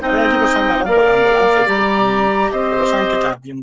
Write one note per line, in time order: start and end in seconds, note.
0.00 0.84 C4
0.00 0.83 D#4
0.00 0.84 D#5
0.00 0.84 G5
0.84 1.67 A#3
0.84 1.65 A#4
0.84 2.51 D5
0.84 1.67 F5
1.65 2.50 G3
1.65 3.32 G4
1.65 2.51 A#5
2.51 3.34 C4
2.51 3.34 C5
2.51 3.34 D#5